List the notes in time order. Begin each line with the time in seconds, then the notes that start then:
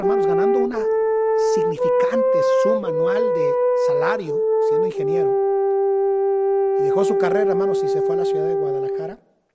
0.00 G4
0.73 A4
1.77 B4
2.09 C5
2.82 B4
4.25 A4
4.93 G4